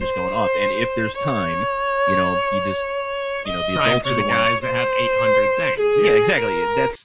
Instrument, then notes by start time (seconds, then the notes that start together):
violin
0.00 C5
1.14 C#5
3.45 D#5
4.03 C#5
4.61 C5
5.76 G#4
6.35 A#4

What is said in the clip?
just going up. And if there's time, you know, you just you know the Sign adults are the, the, guys ones. that have 800 things. yeah. Yeah. exactly. That's